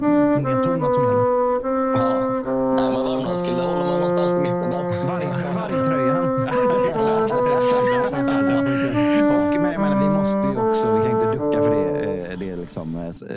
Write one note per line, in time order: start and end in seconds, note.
0.00 0.41 D4
0.43 0.79 C4
0.79 1.60 B3
1.62 2.43 C4
2.43 3.24 C3
3.24 5.67 F3
5.68 6.49 C4
6.49 6.89 B3
6.93 7.28 A3
7.28 8.09 B3
8.09 8.90 C#4
8.92 9.73 D4
9.75 10.54 G3
10.54 11.35 A3
11.36 12.17 D3